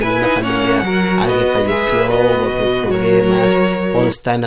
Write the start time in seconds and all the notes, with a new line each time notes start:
0.00 E4 B4 G#5
0.20 D#4
0.41 A#3 C#4 C#5 F#5
0.81 F#3 F#4 A#4
1.23 B3 B4 D#5
1.65 G#3 G#4 E5
1.89 A#3
2.08 B3 F#4 D#5
2.48 B2
2.89 F#3 A#4 C#5
3.94 E4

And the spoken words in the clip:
en una familia alguien falleció, hubo problemas o están